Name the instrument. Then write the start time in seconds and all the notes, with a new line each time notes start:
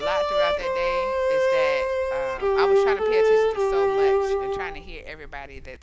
violin
0.00 D5
0.61 C5
2.40 G4
2.98 A4
3.55 G4